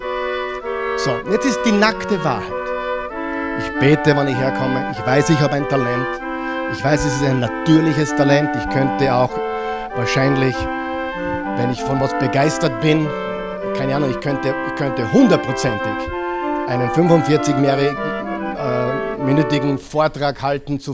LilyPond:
<<
  \new Staff \with { instrumentName = "flute" } { \time 4/4 \tempo 4 = 97 d''4 e''4 d''4 cis''4 | d''4 e''4 fis''4 g''4 | fis''4 g''2.~ | g''4 fis''4 g''4 fis''4 |
g''2 a''8 g''8 f''4 | e''4 d''2 c''4 | g''2 a''4 g''4 | f''4 e''8 f''16 g''16 e''4 d''4 | }
  \new Staff \with { instrumentName = "oboe" } { \time 4/4 b'4 cis''4 b'4 ais'4 | b'4 a'2 b'4 | c''4 d''4 c''4 b'4 | a'2 b'4 c''4 |
d''4 c''4. b'8 a'4 | g'8 c''4. b'4 g'4 | c''2. d''8 e''8~ | e''8 d''4 cis''16 b'16 cis''4 a'4 | }
  \new Staff \with { instrumentName = "clarinet" } { \time 4/4 fis'4 g'4 fis'2~ | fis'4 e'4 d'2 | a'4 g'8 f'8 e'4 d'4 | e'4 d'2 a'4 |
g'8 f'8 e'4 d'4 c'8 d'8 | e'4 a'4 g'8 f'8 e'4~ | e'8 f'8 g'8 e'8 f'4. e'8 | f'8 a'8 ais'8 e'8 a'8 g'8 fis'4 | }
  \new Staff \with { instrumentName = "bassoon" } { \time 4/4 b4 ais4 b4 fis4 | b4 cis'4 d'4 g4 | a4 b4 c'4 b4 | c'4 d'4 g4 a4 |
b4 c'4 f8 g8 a8 b8 | c'4 fis4 g4 c4 | c'8 d'8 e'8 c'8 f'8 d'8 b8 cis'8 | d'4 g4 a4 d4 | }
>>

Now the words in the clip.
So, jetzt ist die nackte Wahrheit. Ich bete, wann ich herkomme. Ich weiß, ich habe ein Talent. Ich weiß, es ist ein natürliches Talent. Ich könnte auch wahrscheinlich, wenn ich von was begeistert bin, keine Ahnung, ich könnte, ich könnte hundertprozentig einen 45-minütigen äh, Vortrag halten zu